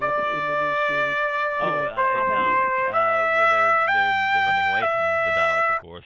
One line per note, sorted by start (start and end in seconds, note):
0.00 1.94 D5
1.96 2.93 C5
2.93 3.87 E5
3.87 4.81 G5
4.81 5.78 E5